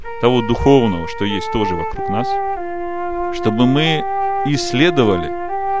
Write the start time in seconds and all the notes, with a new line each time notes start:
0.03 A#4
1.28 A4
1.95 G4
2.56 F4
3.84 G4
4.52 F4
5.48 G4